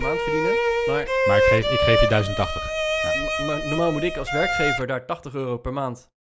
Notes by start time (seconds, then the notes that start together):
0.00 A#4
1.06 C5
1.62 D5
2.10 D#5
4.26 F5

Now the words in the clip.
maand verdienen. Maar, Maar ik geef, ik geef je 1080. Ja. maar normaal moet ik als werkgever daar 80 euro per maand